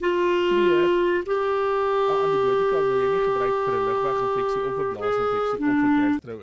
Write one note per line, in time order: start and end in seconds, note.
0.00 1.24 F4
1.25 4.97 G4
4.98 5.58 G#4
5.58 6.19 D4